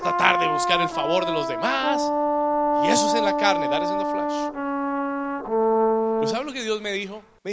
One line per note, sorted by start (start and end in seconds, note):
0.00 0.90 F4
0.90 1.80 E4
1.80 4.53 D4
4.53 5.44 C#4
5.47 6.38 A3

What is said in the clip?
tratar de buscar el favor de los demás. Y eso es en la carne, that is in the flesh. Pero ¿sabe lo que Dios me dijo? Me